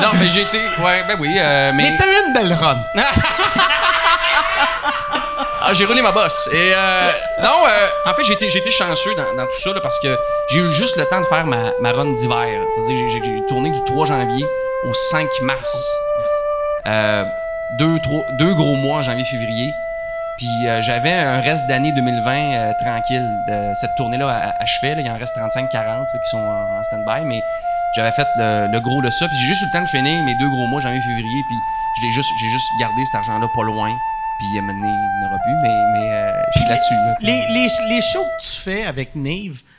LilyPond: \new Staff \with { instrumentName = "flute" } { \time 4/4 \tempo 4 = 50 e''4 g''4 e''2 | d''2 e''8 d''8 c''4 | d''4 c''8 b'8 a'4 g'4 | c''4 d''4 e''2~ |
e''4 f''2.~ | f''4 e''2 f''4 | g''2 a''2~ | a''4 g''8 f''8 e''8 f''8 e''4 | }